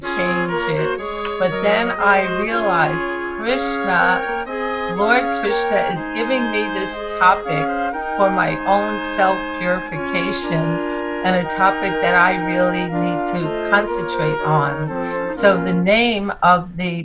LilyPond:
<<
  \new Staff \with { instrumentName = "flute" } { \time 4/4 \tempo 4 = 121 cis''2. dis''4~ | dis''4 cis''2 f''4 | g''4 gis''4 f''4 g''4 | gis''2 dis''4 f''4 |
g''4 gis''2.~ | gis''2. g''4~ | g''2 f''4 dis''4 | cis''8 c''8 cis''4 c''4 ais'4 | }
  \new Staff \with { instrumentName = "oboe" } { \time 4/4 gis'4 ais'8 c''8 cis''2 | c''4 gis'2 cis''4~ | cis''4 dis''4 cis''2 | c''2. cis''8 c''8 |
ais'4 c''2. | cis''4 ais'2.~ | ais'2. c''4 | ais'2 a'4 f'4 | }
  \new Staff \with { instrumentName = "clarinet" } { \time 4/4 f'4. fis'8 gis'4 ais'4 | gis'8 fis'8 f'2 gis'4 | ais'4 gis'2 ais'4 | dis'2 gis'2 |
dis'1 | f'2. dis'4~ | dis'2 f'2~ | f'4 fis'8 dis'8 c'8 cis'16 dis'16 cis'4 | }
  \new Staff \with { instrumentName = "bassoon" } { \time 4/4 cis'8 c'8 ais4 gis4 fis4 | gis4 cis2 cis'4 | c'8 ais8 c'4 cis'4 ais4 | gis2. cis'4 |
dis'4 gis2. | cis'4 d'2 dis'4 | dis4 dis'4 d'4 a4 | ais4 dis4 f4 ais,4 | }
>>